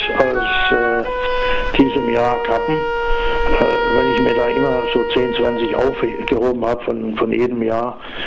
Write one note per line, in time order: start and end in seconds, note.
0.00 0.34 G#4
0.34 1.03 F#4
1.04 1.73 B4
1.75 6.37 A#4